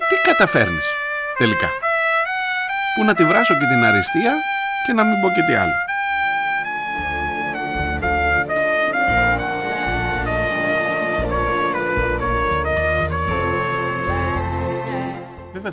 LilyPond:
\new Staff \with { instrumentName = "trumpet" } { \time 4/4 \tempo 4 = 133 e''4 d''2 c''4 | e''4 fis''4 g''4 e''4 | f''4 g''2 f''4~ | f''4 g''4.~ g''16 gis''4~ gis''16~ |
gis''8. fis''4 f''4 dis''4 f''16~ | f''8. fis''2 dis''4~ dis''16~ | dis''4 cis''4 b'4 cis''4 | dis''4 cis''2. | }